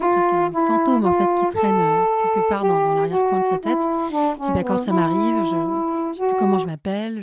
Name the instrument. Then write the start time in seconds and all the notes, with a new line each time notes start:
saxophone
0.00 F4
0.51 E4
1.01 F4
1.54 A4
2.58 G4
3.08 F#4
3.60 E4
4.10 D4
4.36 C#4
4.62 B3
4.86 E4
6.15 F#4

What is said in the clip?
C'est presque un fantôme en fait qui traîne euh, quelque part dans, dans l'arrière-coin de sa tête. Je dis bah quand ça m'arrive, je, je sais plus comment je m'appelle.